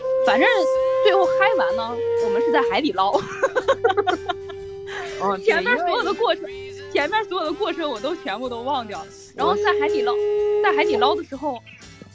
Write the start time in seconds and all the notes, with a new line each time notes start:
0.00 C5
1.88 A#4
2.77 G4
9.37 G#4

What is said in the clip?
反正最后嗨完呢，我们是在海底捞。哦， 前面所有的过程。前面所有的过程我都全部都忘掉了，然后在海底捞，在海底捞的时候，